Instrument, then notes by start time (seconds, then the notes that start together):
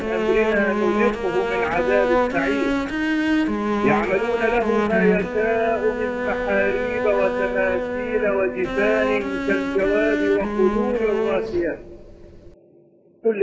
cello
0.00 A3
0.56 G#3
1.14 A#3
1.74 B3
2.30 C#4
2.89 D#4
3.47 G#3
4.03 A#3
4.61 G#3
4.91 F#3
5.22 B3
8.64 C4
9.21 C#4
9.82 D4
10.41 G#3
10.95 A3